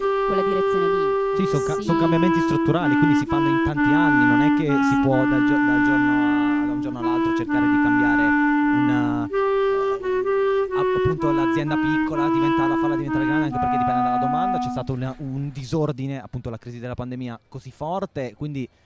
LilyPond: \new Staff \with { instrumentName = "clarinet" } { \time 4/4 \tempo 4 = 129 g'1 | e'2 d'4 e'4 | d'2 cis'4 d'4~ | d'2. e'4 |
d'1 | g'4. fis'8 g'4 fis'4 | e'4 dis'4 e'2 | dis'4 b2. | }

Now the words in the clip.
quella direzione lì. Sì, sono ca- son cambiamenti strutturali, quindi si fanno in tanti anni, non è che si può dal, gio- dal giorno a- da un giorno all'altro cercare di cambiare una, uh, appunto l'azienda piccola, diventarla, farla diventare grande, anche perché dipende dalla domanda, c'è stato una, un disordine, appunto la crisi della pandemia così forte, quindi